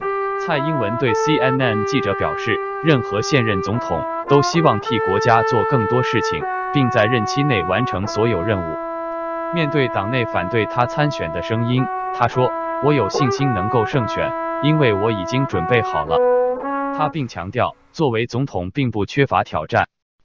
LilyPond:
\new Staff \with { instrumentName = "trombone" } { \time 4/4 \tempo 4 = 112 g'4 e'4 a'4 g'4~ | g'2. e'4 | f'8 g'8 a'2. | fis'2. e'4~ |
e'1~ | e'2 fis'4 e'4~ | e'8 fis'16 g'16 fis'4 e'2~ | e'4 fis'4 b4 cis'4 | }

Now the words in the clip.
蔡英文对 CNN 记者表示，任何现任总统都希望替国家做更多事情，并在任期内完成所有任务。面对党内反对他参选的声音，他说：“我有信心能够胜选，因为我已经准备好了。”他并强调，作为总统并不缺乏挑战，